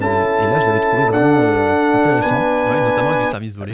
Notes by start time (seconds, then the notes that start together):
0.00 C#4 E4 A4 A5
1.11 D4 F#5
2.21 B3 B4 G#5